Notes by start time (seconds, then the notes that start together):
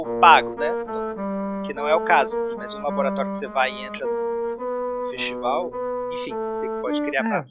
0.03 A#2
0.56 A#3
0.86 A3
1.15 G3
1.75 A3
2.29 A#3
2.56 G#3
2.87 G3
3.42 G#3
4.02 A#3
4.57 B3
5.14 B2
5.70 B3
6.29 A3
6.85 D4